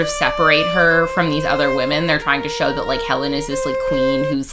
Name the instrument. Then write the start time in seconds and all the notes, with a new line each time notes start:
violin
0.00 D5
0.88 C5
2.20 A#4
3.49 C5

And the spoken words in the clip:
of separate her from these other women. They're trying to show that like Helen is this like queen who's